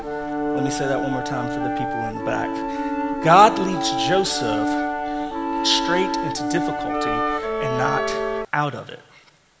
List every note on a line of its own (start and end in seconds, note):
0.00 1.05 D3
0.00 2.15 D4
0.00 6.84 A4
0.00 1.58 F#5
1.09 2.13 D4
1.58 2.11 G5
2.12 4.24 C#4
2.12 2.69 E4
2.12 3.70 A5
2.69 3.17 D4
3.17 4.22 E4
3.73 4.26 G5
4.24 5.28 D4
4.24 5.30 D4
4.24 5.29 F#5
5.28 6.34 C#4
5.28 6.35 E4
5.28 6.34 A5
6.34 7.40 D4
6.34 6.89 D4
6.34 7.39 F#5
6.88 7.93 A4
6.88 7.41 D5
7.41 8.45 A3
7.41 8.45 C#5
7.41 8.45 E5
7.93 8.45 G4